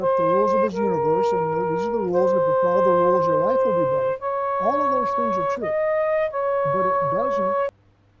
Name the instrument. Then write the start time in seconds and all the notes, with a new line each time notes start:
saxophone
0.00 C5
0.71 A#4
2.11 C5
4.19 C#5
5.60 D#5
6.30 C#5